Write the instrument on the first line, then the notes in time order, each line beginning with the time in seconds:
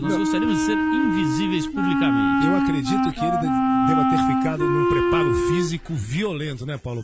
clarinet
0.00 D#4
1.72 C#4
2.82 C4
3.16 A#3
3.42 C4
4.56 F4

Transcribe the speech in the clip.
Nós Não. gostaríamos de ser invisíveis publicamente. eu acredito que ele de- deva ter ficado num preparo físico violento, né, Paulo?